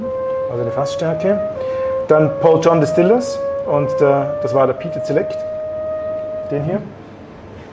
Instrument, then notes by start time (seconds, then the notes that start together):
horn
0.00 C5
0.51 C#5
1.04 D#5
1.55 C5
2.10 C#5
2.63 D#5
3.15 C#5
3.64 C5
4.16 D5
4.74 D#5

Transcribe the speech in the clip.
also eine Fassstärke. Dann Paul John Distillers und äh, das war der Peter Select, den hier.